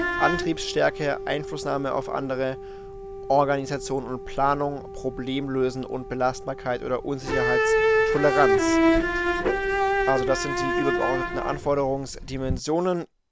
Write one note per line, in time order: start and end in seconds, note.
0.00 0.42 F4
0.42 7.27 G4
7.30 8.15 A4
8.16 8.58 G4
8.58 9.00 E4
9.00 9.43 F4
9.48 10.27 G4
10.27 11.56 F4